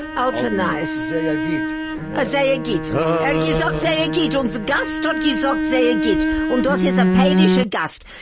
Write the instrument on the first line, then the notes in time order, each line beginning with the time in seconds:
cello
0.00 D#4
1.99 D#3
4.69 D#4
6.68 F#3